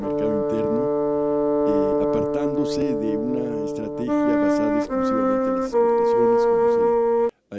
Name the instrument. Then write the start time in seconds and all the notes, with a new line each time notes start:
bassoon
0.00 D3
4.05 D4
4.88 C4
5.71 A#3